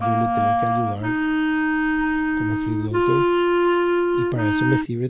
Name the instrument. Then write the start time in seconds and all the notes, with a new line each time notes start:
clarinet
0.00 A#3
1.00 D#4
2.90 F4
4.34 D#4